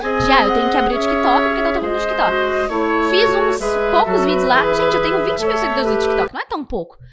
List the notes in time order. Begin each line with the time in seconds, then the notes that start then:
0.00 C4 G#4 D#5 G#5
0.47 F#5
0.90 C#4 C#5 E5
1.81 G#3 C5 D#5
2.26 F#4
2.68 A3 E4 C#5
3.15 F#4
3.58 G#3 G#4 B4 E5
4.04 F#3 F#4 A4
4.27 B4
4.49 E3 G#4
5.37 A3 A4 C#5
5.84 G4 B4